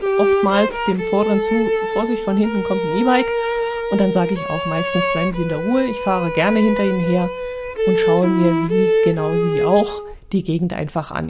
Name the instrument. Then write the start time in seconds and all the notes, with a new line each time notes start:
violin
0.00 G4
0.49 C5
0.70 A#4
0.98 A4
2.42 A#4
4.35 C#5
5.33 B4
7.76 A4
8.22 E4
8.69 A4
9.16 G#4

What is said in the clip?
oftmals dem vorderen zu, Vorsicht, von hinten kommt ein E-Bike. Und dann sage ich auch meistens, bleiben Sie in der Ruhe, ich fahre gerne hinter Ihnen her und schaue mir, wie genau Sie auch die Gegend einfach an.